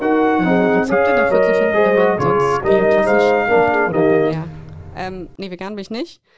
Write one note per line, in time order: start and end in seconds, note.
0.00 0.43 D#4
0.00 0.44 F#4
0.00 0.44 A#4
0.00 0.87 F#5
0.44 0.87 C4
0.44 0.87 D#4
0.44 0.87 G#4
0.87 1.29 C#4
0.87 1.30 G#4
0.87 1.74 C#5
0.87 1.31 F5
1.29 1.72 F#3
1.29 1.73 A#4
1.29 2.18 D#5
1.73 2.17 G#3
1.73 1.95 G#4
1.73 2.18 C5
1.95 2.17 F#4
2.18 2.62 C#3
2.18 2.61 F4
2.18 2.61 G#4
2.18 2.62 C#5
2.63 3.05 G3
2.63 3.48 D#4
2.63 3.04 A#4
2.63 3.06 D#5
3.04 3.47 G#3
3.04 3.47 C5
3.04 3.92 F5
3.47 3.91 A#3
3.47 3.91 D4
3.47 3.70 A#4
3.71 3.91 G#4
3.91 4.34 D#3
3.91 4.35 A#3
3.91 4.35 G4
3.91 4.36 D#5